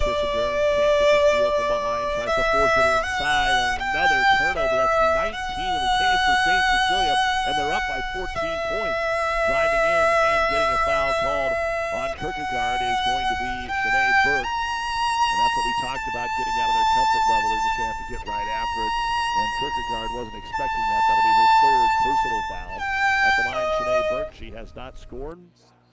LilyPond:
\new Staff \with { instrumentName = "violin" } { \time 4/4 \tempo 4 = 79 d''2. e''4 | fis''4 g''4 e''4 fis''4~ | fis''2. e''4~ | e''1 |
fis''2 g''4 ais''4~ | ais''4 a''2. | ais''2. a''4~ | a''2 g''4 dis''4 | }